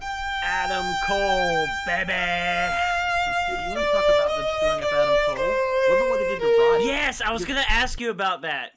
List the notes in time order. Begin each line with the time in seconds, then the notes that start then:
0.00 G5
2.17 F5
3.75 D5
4.27 D#5
4.81 D5
5.36 C5
6.39 A#4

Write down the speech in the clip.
Adam Cole, baby. Dude, you want to talk about them screwing up Adam Cole? What about what they did to Roddy? Yes, I was going to ask you about that.